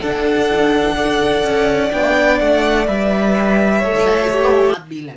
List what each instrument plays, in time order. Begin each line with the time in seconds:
0.00 viola D4, cello D4, violin A4 F#5
0.96 viola A4, violin D5
1.43 cello C#4
1.90 cello B3, viola D4, violin G5
2.39 cello A3, violin F#5
2.87 cello G3, viola B4, violin E5
3.78 cello A3, viola A4, violin C#5
4.32 viola G4